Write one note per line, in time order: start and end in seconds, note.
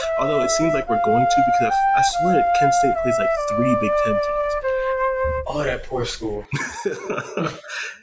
0.00 0.83 E5
0.86 1.69 F5
1.69 2.10 G5
2.12 2.94 F5
2.94 3.36 E5
3.36 4.61 D5
4.62 5.45 C5